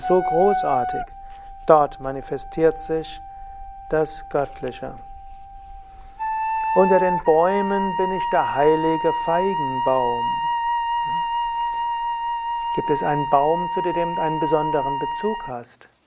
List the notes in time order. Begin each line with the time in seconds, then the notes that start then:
0.00 F#5
1.02 G5
6.17 A5
7.24 A#5